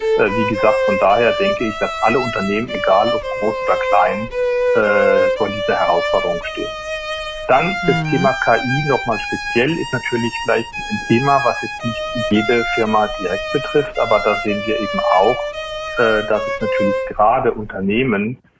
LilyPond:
\new Staff \with { instrumentName = "violin" } { \time 4/4 \tempo 4 = 112 a'8 b'8 c''4 d''4 e''4~ | e''4 d''4 c''2 | b'4 c''4 d''2 | dis''2 f''4 g''4~ |
g''4 gis''4 ais''2 | gis''2 dis''4 f''4 | dis''2 f''4 d''4~ | d''4 dis''4. cis''8 c''4 | }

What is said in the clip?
Äh, wie gesagt, von daher denke ich, dass alle Unternehmen, egal ob groß oder klein, äh, vor dieser Herausforderung stehen. Dann das mhm. Thema KI nochmal speziell ist natürlich vielleicht ein Thema, was jetzt nicht jede Firma direkt betrifft, aber da sehen wir eben auch, äh, dass es natürlich gerade Unternehmen,